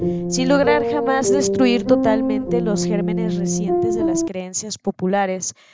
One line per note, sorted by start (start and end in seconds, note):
0.00 0.61 F3
0.62 1.23 A#3
1.23 1.84 G3
1.85 2.47 C4
2.47 3.67 F3
3.67 3.98 F4
3.99 4.28 E4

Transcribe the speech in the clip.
sin lograr jamás destruir totalmente los gérmenes recientes de las creencias populares,